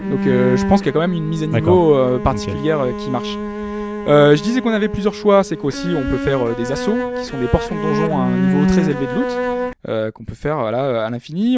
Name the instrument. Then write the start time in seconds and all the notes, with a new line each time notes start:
cello
0.00 G3
0.83 G#3
5.72 C#4
6.46 B3
7.29 A#3
7.69 G#3
8.10 F#3
8.92 B3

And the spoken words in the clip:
Donc euh, je pense qu'il y a quand même une mise à niveau euh, particulière qui marche. Euh, je disais qu'on avait plusieurs choix, c'est qu'aussi on peut faire euh, des assauts, qui sont des portions de donjon à un niveau très élevé de loot, euh, qu'on peut faire voilà, à l'infini.